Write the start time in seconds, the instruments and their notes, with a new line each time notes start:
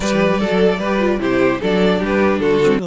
0.00 cello G3, viola G4, violin B4 D5
0.39 cello F#3, violin A4, viola A4
0.78 cello G3, viola G4, violin B4
0.99 viola F4
1.19 cello C3, viola E4, violin G4 C5
1.60 cello F#3, viola D4, violin A4 D5
1.99 cello G3, violin G4 B4
2.40 cello D3, violin F#4 A4
2.63 viola C4